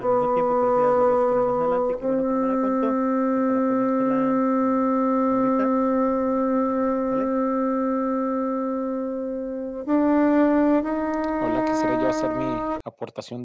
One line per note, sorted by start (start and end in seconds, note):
0.00 1.97 B3
1.99 9.85 C4
9.85 10.83 D4
10.83 12.80 D#4